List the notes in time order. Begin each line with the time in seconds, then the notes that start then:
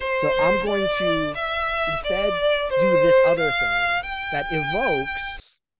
0.00 C5
0.66 D5
1.35 E5
2.03 D5
2.70 C5
3.36 F5
4.03 G5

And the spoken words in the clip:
So mm-hmm. I'm going to instead do this other thing that evokes,